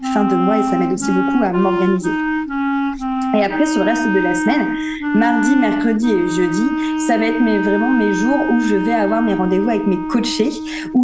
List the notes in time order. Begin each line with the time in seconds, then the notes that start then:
0.00 C4
0.98 C#4
1.50 F4
2.00 D#4
2.45 C#4
2.96 C4
3.47 D#4
4.98 D4
6.00 D#4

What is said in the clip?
fin de mois et ça m'aide aussi beaucoup à m'organiser. Et après, sur le reste de la semaine, mardi, mercredi et jeudi, ça va être vraiment mes jours où je vais avoir mes rendez-vous avec mes coachés, où